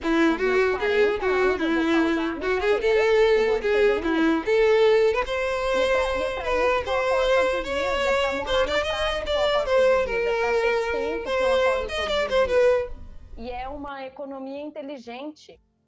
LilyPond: \new Staff \with { instrumentName = "violin" } { \time 4/4 \tempo 4 = 149 e'4 fis'4 gis'4 fis'4 | e'2 fis'8 gis'8 a'4~ | a'4 gis'4 e'4 a'4~ | a'8. b'16 c''2. |
b'4 c''2 cis''4~ | cis''4 c''8 d''8 dis''4 d''4 | c''4 ais'2. | c''4. dis''8 d''8 c''8 b'4 | }